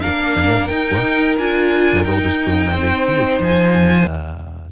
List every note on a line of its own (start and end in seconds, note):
0.00 0.69 A#3
0.00 0.69 D4
0.00 2.73 A#4
0.00 0.67 F5
0.67 1.38 D#4
0.67 1.35 G5
1.38 2.04 D4
1.38 2.06 F4
1.38 2.04 G#5
2.04 2.71 D#4
2.04 4.07 D#4
2.04 3.40 G5
2.71 3.39 C4
2.71 4.07 C5
3.40 4.07 F3
3.40 4.07 G#5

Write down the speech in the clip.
de toute manière d'histoire. D'abord de ce que l'on a vécu et puis de ce qui nous a